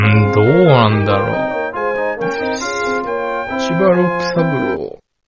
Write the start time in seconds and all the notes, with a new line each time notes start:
0.00 C#4 F4 G#4 F5
0.22 C4
0.43 A#3 A#4 C#5
0.65 G#4 C5
0.88 D#4 G4 A#4 G5
1.08 C#4 F4
1.31 C4 D#4 D#5
1.50 A#3 C#5
1.72 G#3 F4 C5 G#5
1.96 D#4
2.16 A#3 C#4 A#4 G5
2.38 C4 D#4
2.60 C#4 F4 G#4 F5
2.85 C4
3.04 A#3 C#5 G5
3.49 C4 E4 C5
3.89 F3 F4 G#5
4.34 C4 E4 G5
4.57 A#4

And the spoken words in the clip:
ん、どうなんだろう。千葉六三郎、